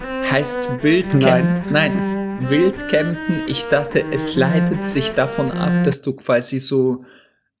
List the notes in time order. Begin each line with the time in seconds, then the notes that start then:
0.00 C4
0.38 B3
0.80 A3
1.03 G3
1.23 F3
1.61 G3
2.42 C4
2.76 D4
3.13 D#4
3.50 A#3
3.95 D#3
4.34 F3
4.75 G3
4.94 A3
5.14 A#3
5.52 F3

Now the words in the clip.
Heißt Wildcamp? Nein. Wildcampen, ich dachte, es leitet sich davon ab, dass du quasi so